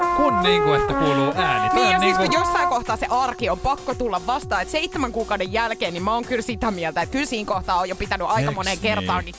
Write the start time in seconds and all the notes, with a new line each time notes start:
0.00 F4
0.44 G#4
0.89 C#4
1.35 F#4
2.27 F4
2.72 F#4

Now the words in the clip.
kun niinku, että kuuluu ääni. Toi Niin ja siis niinku- kun jossain kohtaa se arki on pakko tulla vastaan, että seitsemän kuukauden jälkeen, niin mä oon kyllä sitä mieltä, että kyllä siinä kohtaa on jo pitänyt aika Eiks moneen niin? kertaankin